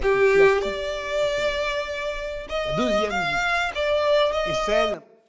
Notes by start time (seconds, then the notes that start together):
0.02 G4
0.61 D5
2.49 D#5
3.10 F5
3.74 D5
4.32 D#5